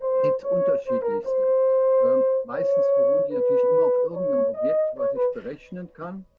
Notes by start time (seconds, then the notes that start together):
0.00 C5
0.41 C#5
0.85 C5
1.02 A#4
1.24 C5
2.50 C#5
3.30 B4
4.13 C#5
4.54 D#5
4.96 C#5
5.15 B4